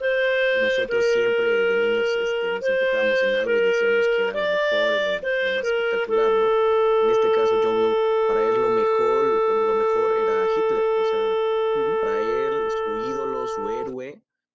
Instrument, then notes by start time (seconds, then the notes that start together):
clarinet
0.00 C5
0.88 A#4
2.61 C5
3.45 A#4
4.33 D5
5.22 C5
5.63 A#4
6.08 A4